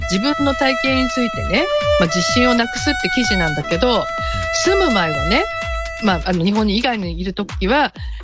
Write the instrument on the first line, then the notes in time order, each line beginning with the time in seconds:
violin
0.01 E5
1.55 D5
2.08 E5
2.61 F#5
3.63 E5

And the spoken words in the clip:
自分の体型についてね、まあ、自信をなくすって記事なんだけど、住む前はね、まあ、あの、日本に以外にいる時は、